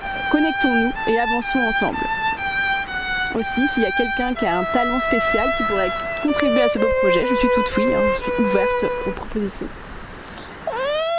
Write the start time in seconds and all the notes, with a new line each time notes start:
0.00 G5
0.95 A5
1.41 G5
1.93 A5
2.37 G5
2.87 F#5
3.38 G5
4.35 E5
6.27 D5
6.76 C5
7.21 B4
7.71 C5
8.20 B4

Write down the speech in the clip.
Connectons-nous et avançons ensemble. Aussi, s'il y a quelqu'un qui a un talent spécial qui pourrait contribuer à ce beau projet, je suis toute oui, hein, je suis ouverte aux propositions.